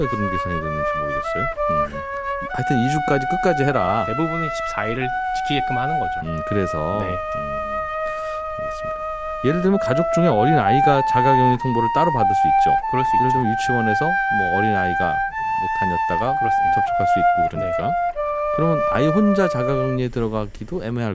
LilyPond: \new Staff \with { instrumentName = "flute" } { \time 4/4 \tempo 4 = 96 cis''4 d''4 e''8 d''8 cis''4 | fis''2 e''2 | fis''2 dis''2~ | dis''2.~ dis''8 e''8~ |
e''8 fis''8 g''8 a''4 ais''4 g''8~ | g''8 a''4 g''2~ g''8~ | g''8 a''4. g''4 f''4 | e''8 f''8 d''2. | }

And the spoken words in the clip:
왜 그런 계산이 됐는지 모르겠어요. 음. 하여튼 2주까지 끝까지 해라. 대부분은 14일을 지키게끔 하는 거죠. 음, 그래서 네. 음, 알겠습니다. 예를 들면 가족 중에 어린 아이가 자가격리 통보를 따로 받을 수 있죠. 그럴 수 예를 있죠. 들면 유치원에서 뭐 어린 아이가 뭐 다녔다가 그렇습니다. 접촉할 수 있고 그러니까 그러면 아이 혼자 자가격리에 들어가기도 애매할